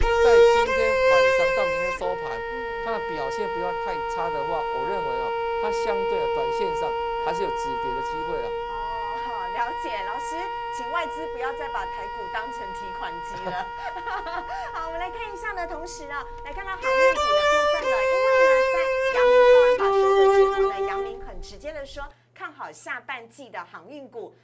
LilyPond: \new Staff \with { instrumentName = "violin" } { \time 4/4 \tempo 4 = 91 ais'4 c''2 ais'4~ | ais'1~ | ais'1~ | ais'1~ |
ais'1~ | ais'1~ | ais'4. c''8 d''4 c''4~ | c''4 b'4 g'2 | }